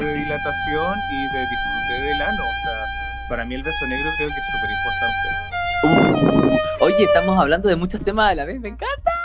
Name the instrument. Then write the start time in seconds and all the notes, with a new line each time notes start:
violin
0.00 G5
3.63 G#5
4.28 G5
5.51 F5
6.13 D#5
6.79 D5